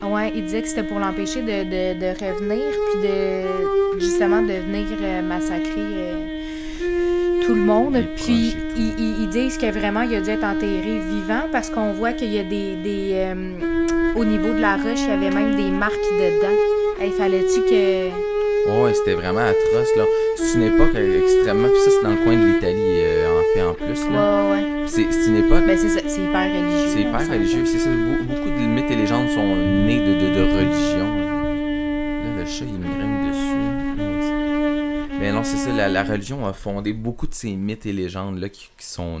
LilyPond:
\new Staff \with { instrumentName = "viola" } { \time 4/4 \tempo 4 = 53 dis'2 gis'4 g'8 f'8 | dis'2 f'4 dis'4~ | dis'1 | e'8 dis'8 cis'4 gis'4 fis'4 |
gis'4 a'4 e'8 fis'8 g'8 e'8 | a'4 d'4 e'4 d'4 | e'4 d'2.~ | d'4 cis'4 d'4 cis'4 | }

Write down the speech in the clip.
Ouais, il disait que c'était pour l'empêcher de, de, de revenir, puis de justement de venir euh, massacrer euh, tout le monde. Les Puis ils disent que vraiment il a dû être enterré vivant parce qu'on voit qu'il y a des. des euh, au niveau de la roche, il y avait même des marques dedans. Il fallait-tu que. Oh, ouais, c'était vraiment atroce là. C'est une époque extrêmement. Puis ça, c'est dans le coin de l'Italie, euh, en fait, en plus. Ouais, Là. ouais, ouais. Puis C'est c'est une époque. Ben, c'est hyper religieux. c'est hyper religieux. C'est ça. Be- beaucoup de mythes et légendes sont nés de, de, de religion. Là, le chat, il me grimpe dessus. Maudit. Mais non, c'est ça. La, la religion a fondé beaucoup de ces mythes et légendes là qui, qui sont